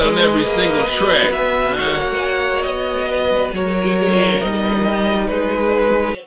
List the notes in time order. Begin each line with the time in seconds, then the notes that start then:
0.00 G#3 G#4 B4 D#5
0.44 A#3
0.89 B3 F#4
1.31 E5
1.76 A#3 C#5 F#5
2.62 B3 D#5
3.10 B4
3.51 F#3 A#4 C#5
4.40 G3 D#4 D#5
5.27 G#3 G#4 B4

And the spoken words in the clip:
on every single track. Huh? Eat the yams, nigga. I ain't worried about that.